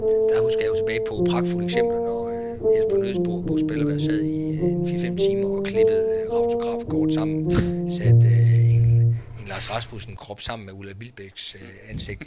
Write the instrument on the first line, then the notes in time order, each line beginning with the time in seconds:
tuba
0.00 A3
1.17 F3
1.72 A#3
2.62 A3
2.88 G3
3.13 F3
3.46 D#3
3.73 D3
3.99 D#3
4.60 F3
5.17 G3
5.73 A3
6.29 A#3
6.88 D#3
7.45 F3
8.03 A#2